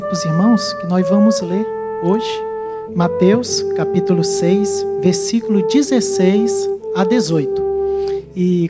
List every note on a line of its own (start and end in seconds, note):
0.00 0.95 D5
0.97 1.39 C#5
1.39 2.94 A4
2.97 3.45 B4
3.46 5.37 G4
5.39 5.84 A4
5.84 6.79 G4
6.80 7.27 A4
7.27 8.23 G4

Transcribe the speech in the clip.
para os irmãos que nós vamos ler hoje Mateus capítulo 6, versículo 16 a 18. E,